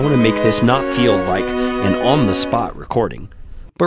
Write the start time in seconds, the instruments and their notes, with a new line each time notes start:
0.00 cello G#3, viola D#4, violin B4 D#5
0.67 cello A#3, viola C#4, violin F#4 C#5
1.34 viola B3, cello B3, violin D#5
2.02 viola C#4